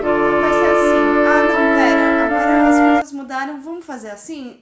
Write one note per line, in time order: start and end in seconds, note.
0.00 0.75 D3
0.00 1.52 F4
0.00 2.64 A4
0.00 1.54 D5
0.80 1.52 D4
1.52 2.27 C#4
1.52 2.29 E4
1.52 2.29 E5
2.27 3.02 D4
2.27 3.02 F5
2.64 3.02 A#4